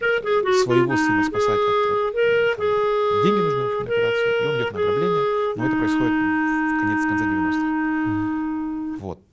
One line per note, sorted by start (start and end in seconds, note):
0.01 0.22 A#4
0.23 0.43 G#4
0.43 0.64 F#4
0.67 0.87 F4
0.87 1.30 D#4
1.31 2.13 G#4
2.13 2.56 A#4
2.57 3.86 G#4
3.86 4.72 A#4
4.74 5.56 G#4
5.56 8.99 D#4